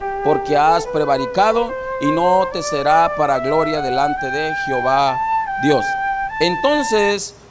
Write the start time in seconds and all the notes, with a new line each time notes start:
0.00 G4
0.63 A4
0.84 B4
1.68 C5
2.51 D5
3.34 E5
3.76 F#5
4.17 G5
5.06 A5
5.45 G5
6.28 A5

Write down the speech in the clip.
porque has prevaricado y no te será para gloria delante de Jehová Dios. Entonces